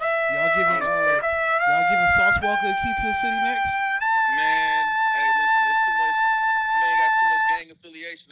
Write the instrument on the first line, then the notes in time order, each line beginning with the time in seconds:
trumpet
0.00 E5
0.80 D5
1.21 E5
1.59 F5
2.41 G5
4.00 A5